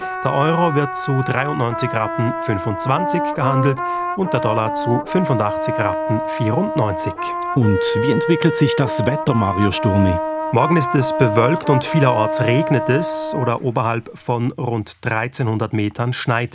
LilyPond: \new Staff \with { instrumentName = "trombone" } { \time 4/4 \tempo 4 = 142 fis'1 | e'2. d'4 | c'4 f'4 dis'4 d'4 | dis'1~ |
dis'4 f'4 ais'2~ | ais'4 dis'4 f'4 dis'4~ | dis'4 f'4 dis'4. d'8 | dis'1 | }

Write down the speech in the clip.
Der Euro wird zu 93 Rappen 25 gehandelt und der Dollar zu 85 Rappen 94. Und wie entwickelt sich das Wetter, Mario Sturni? Morgen ist es bewölkt und vielerorts regnet es oder oberhalb von rund 1300 Metern schneit